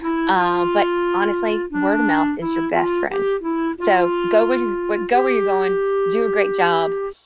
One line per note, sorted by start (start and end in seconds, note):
0.00 0.34 E4
0.35 1.70 F4
1.70 2.38 D4
2.38 2.72 E4
2.72 3.06 F4
3.10 3.40 G4
3.40 3.74 E4
3.78 5.11 F4
5.11 7.13 G4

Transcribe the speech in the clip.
Uh, but honestly word of mouth is your best friend. So go where you go where you're going do a great job